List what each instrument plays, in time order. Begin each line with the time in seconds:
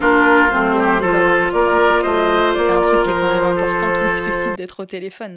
0.00 bassoon A#3, clarinet D4, oboe F4, flute A#4
0.50 bassoon A3, clarinet C4, flute C5
0.79 oboe G4
1.01 bassoon F3, clarinet F4, oboe A4
1.52 bassoon A#3, oboe A#4, flute D5
2.01 bassoon A3, oboe C5, flute D#5
2.54 bassoon A#3, flute D5
2.80 oboe A#4
3.04 bassoon F3, flute C5
3.55 oboe A4